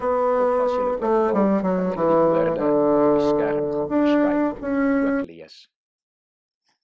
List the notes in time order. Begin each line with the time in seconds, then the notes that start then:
0.00 B3
1.01 A3
1.33 G3
1.62 F#3
1.95 E3
2.57 D3
3.88 D4
4.61 C#4